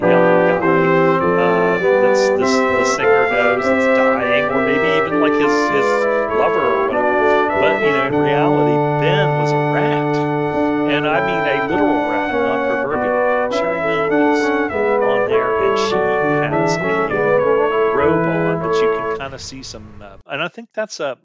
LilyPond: <<
  \new Staff \with { instrumentName = "trumpet" } { \time 4/4 \tempo 4 = 100 g'4 c''4 d''2 | e''4 f''4 e''4 d''8 e''8~ | e''8 d''2 cis''4 d''8~ | d''8 e''4 fis''2~ fis''8~ |
fis''2~ fis''8 g''4 fis''8~ | fis''4. d''4 e''4 fis''8~ | fis''8 e''8 d''8 cis''4 d''4 e''8~ | e''8 d''8 cis''4 b'4 cis''4 | }
  \new Staff \with { instrumentName = "horn" } { \time 4/4 d'4 g'4 a'4 g'4~ | g'4 c''8 d''8 c''4 d''8 ais'8~ | ais'8 a'4 b'4 a'8 g'8 fis'8~ | fis'8 b'8 a'2.~ |
a'1 | b'8 cis''4 b'4. a'4~ | a'8 b'4 a'2 gis'8 | a'8 b'4 a'4 gis'8 a'4 | }
  \new Staff \with { instrumentName = "trombone" } { \time 4/4 b4 c'2 b4 | c'4 a'8 g'2~ g'8~ | g'4 f'4 e'4. d'8~ | d'4 cis'8 d'2~ d'8~ |
d'2~ d'8 e'4 d'8~ | d'8 cis'4 fis'4 e'4 d'8 | cis'8 b4 e'4 fis'4 d'8 | cis'8 b8 cis'16 d'16 e'2~ e'8 | }
  \new Staff \with { instrumentName = "tuba" } { \time 4/4 f4 e4 f4 g4 | c'8 b8 a8 b8 c'4 b8 c'8 | cis'8 d'4 gis4 a8 ais8 b8 | a8 g8 a8 d2~ d8~ |
d4. d'4 cis'4 d'8~ | d'8 ais4 b4 cis'4 d'8~ | d'8 gis4 a8 g8 fis8 d8 e8 | fis8 gis8 a4 e4 a4 | }
>>